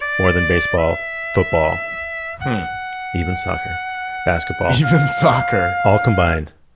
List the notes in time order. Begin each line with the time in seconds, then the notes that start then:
0.00 D5
0.77 E5
2.40 F#5
4.81 F5